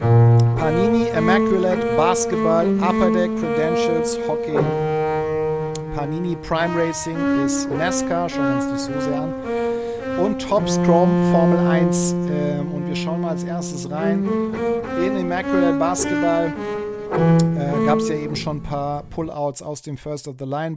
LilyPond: \new Staff \with { instrumentName = "double bass" } { \time 4/4 \tempo 4 = 105 ais,4 ais4 a4 ais4 | a8 g8 a4 ais2 | dis2.~ dis8 dis'8~ | dis'8 cis'4 c'4 cis'4 c'8~ |
c'8 ais4 c'4 f4.~ | f1~ | f8 g8 a8 ais8 c'4 cis'4 | d'4 gis4 e4 a4 | }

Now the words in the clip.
Panini, Immaculate, Basketball, Upper Deck, Credentials, Hockey. Panini Prime Racing ist NASCAR. Schauen wir uns die so sehr an. Und Top Chrome Formel 1. Ähm, und wir schauen mal als erstes rein. In Immaculate Basketball äh, gab es ja eben schon ein paar Pullouts aus dem First of the Line